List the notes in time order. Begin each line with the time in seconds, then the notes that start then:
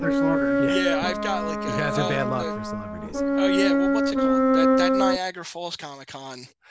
0.00 C#4
1.01 G#3
3.13 C#4
4.14 C4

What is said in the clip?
there slaughtering. Yeah. Yeah, I've got like a, You guys are oh, bad luck the- for celebrities. Oh yeah, well, what's it called? That that Niagara Falls Comic Con.